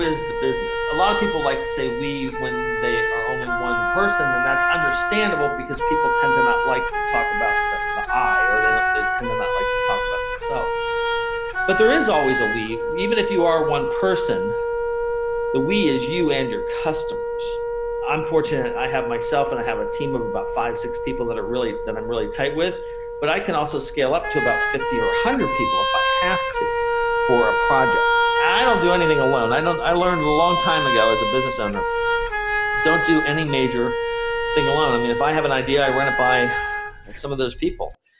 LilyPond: \new Staff \with { instrumentName = "oboe" } { \time 4/4 \tempo 4 = 52 ais'2 a'4 f'4~ | f'4 ais'4 gis'4 fis'4 | b'4 ais'4 fis'8 gis'8 ais'4~ | ais'1~ |
ais'1~ | ais'4 gis'8 ais'8 c''4 ais'4~ | ais'2 c''4. ais'8 | gis'4 ais'2 gis'4 | }